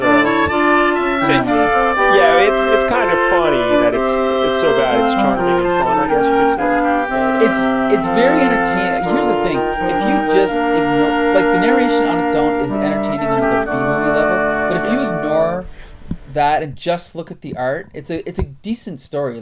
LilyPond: <<
  \new Staff \with { instrumentName = "flute" } { \time 4/4 \tempo 4 = 123 a''2~ a''8 g''8 f''4 | g''8 f''8 e''4 c''4 d''4 | e''2 f''4 g''8 a''8~ | a''8 g''4 f''4 e''4.~ |
e''8 f''2. g''8~ | g''4. f''2~ f''8~ | f''2 e''2 | d''1 | }
  \new Staff \with { instrumentName = "oboe" } { \time 4/4 d''8 cis''8 d''4 e''4 d''4~ | d''4 c''4 a'4 b'4 | c''2. ais'8 c''8 | a'8 ais'4 gis'8 g'2~ |
g'8 a'2 ais'4.~ | ais'1~ | ais'2. a'8 g'8 | fis'1 | }
  \new Staff \with { instrumentName = "clarinet" } { \time 4/4 d'8 e'8 f'4. e'8 a'4 | g'2 f'2 | g'2 c'4 f'4 | dis'8 cis'4 d'4 c'4.~ |
c'2~ c'8 f'4. | dis'16 d'16 dis'4 d'2~ d'8~ | d'2. cis'4 | a1 | }
  \new Staff \with { instrumentName = "bassoon" } { \time 4/4 d4 d'4 cis'4 d'8 c'8 | b4 c'4 f'4 e'8 d'8 | c'4. ais8 a8 g8 f4~ | f8 ais4 b4 c'4 c8~ |
c8 f2 d4 dis8 | f8 g8 dis8 ais2~ ais8~ | ais2 g4 a4 | d1 | }
>>